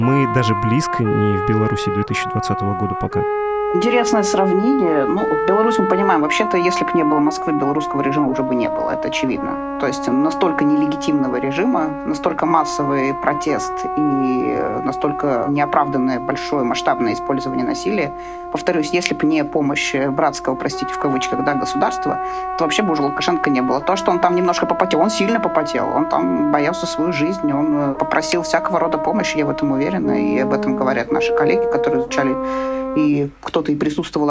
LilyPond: \new Staff \with { instrumentName = "trombone" } { \time 4/4 \tempo 4 = 58 f'4 gis'4 fis'4 gis'4~ | gis'4 a'4 f'4 fis'8 f'8 | dis'4 cis'2. | f'4 fis'2 f'4~ |
f'1 | fis'2. e'4~ | e'2. dis'4~ | dis'4 gis4 ais4 c'4 | }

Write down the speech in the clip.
мы даже близко не в Беларуси 2020 года пока. Интересное сравнение. Ну, Беларусь мы понимаем, вообще-то, если бы не было Москвы, белорусского режима уже бы не было, это очевидно. То есть настолько нелегитимного режима, настолько массовый протест и настолько неоправданное большое масштабное использование насилия. Повторюсь, если бы не помощь братского, простите, в кавычках, да, государства, то вообще бы уже Лукашенко не было. То, что он там немножко попотел, он сильно попотел, он там боялся свою жизнь, он попросил всякого рода помощи, я в этом уверена, и об этом говорят наши коллеги, которые изучали и кто-то и присутствовал,